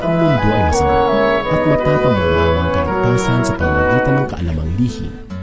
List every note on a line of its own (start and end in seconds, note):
0.00 0.70 G#3
0.00 0.36 E4
0.00 0.71 B4
0.00 0.37 E5
0.37 0.73 D#4
0.37 0.73 G#5
0.70 1.41 A#3
0.70 1.44 C#4
0.70 1.78 C#5
0.70 1.07 F#5
1.07 1.43 E5
1.42 2.13 B3
1.42 1.78 D#4
1.42 2.15 D#5
1.78 2.14 F#4
1.78 2.86 B4
2.15 2.87 E3
2.15 2.53 G#4
2.15 3.57 C#5
2.53 2.88 C#4
2.86 3.58 F#3
2.86 3.23 F#4
2.86 3.57 A#4
3.23 3.57 E4
3.57 4.31 B2
3.57 4.29 D#4
3.57 4.32 F#4
3.57 4.29 B4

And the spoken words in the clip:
ang mundo ay masama at matatamo lamang kaligtasan sa pamagitan ng kaalamang lihim